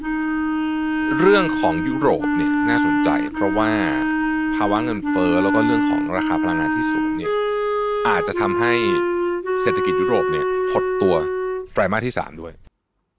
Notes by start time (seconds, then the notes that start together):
0.00 D#4
2.18 D4
3.31 D#4
5.02 D4
6.11 D#4
7.21 G#4
8.32 F4
9.42 F#4